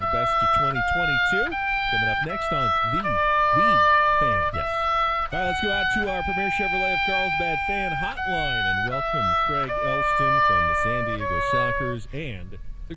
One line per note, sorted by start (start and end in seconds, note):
0.00 0.74 E5
0.74 1.50 F5
1.50 2.26 G5
2.29 3.03 E5
3.03 4.52 D5
4.52 5.28 E5
5.31 6.06 F#5
6.06 8.15 G5
8.16 8.90 F#5
8.90 9.66 E5
9.67 11.19 D5
11.19 11.94 C#5